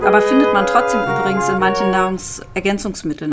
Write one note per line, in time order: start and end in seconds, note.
0.00 0.53 G#3
0.00 1.06 G#4
0.00 1.06 B4
0.00 0.55 D#5
0.54 1.05 C#4
0.54 1.61 F5
1.05 1.58 C#3
1.05 1.32 F#4
1.05 1.30 A#4
1.30 1.60 F4
1.30 1.57 G#4
1.58 2.12 F#3
1.58 2.13 F#4
1.58 2.11 A#4
1.58 2.15 C#5